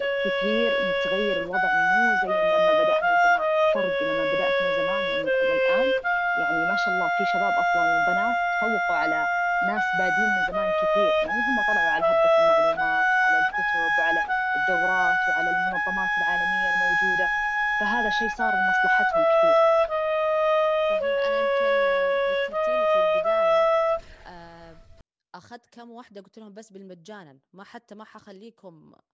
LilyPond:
\new Staff \with { instrumentName = "clarinet" } { \time 4/4 \tempo 4 = 80 cis''2 fis''4 dis''4 | f''8 dis''8 cis''2 c''4 | f''1~ | f''4 fis''4 dis''4 gis''4 |
e''4 fis''4 gis''4 fis''4~ | fis''4 gis''2.~ | gis''8 fis''4 e''4 dis''4. | cis''2 dis''4 e''4 | }